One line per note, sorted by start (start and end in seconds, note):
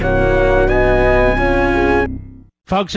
0.00 0.68 A#3
0.00 1.36 F#4
0.00 0.68 C#5
0.00 0.68 F#5
0.68 1.36 B3
0.68 1.37 D#5
0.68 2.06 G#5
1.36 2.06 C#4
1.36 2.05 F4
1.36 1.71 C#5
1.74 2.06 G#4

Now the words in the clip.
Folks,